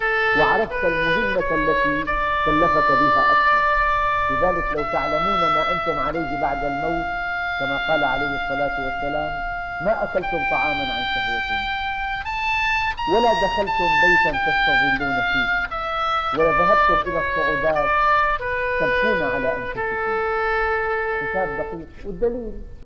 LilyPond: \new Staff \with { instrumentName = "oboe" } { \time 4/4 \tempo 4 = 88 a'4 b'4 cis''4 d''4~ | d''2. e''4~ | e''4 f''2.~ | f''2. g''4~ |
g''2 a''4 ais''4 | a''4 g''4 f''4 e''4 | d''4 cis''4 d''4 b'4~ | b'4 a'2. | }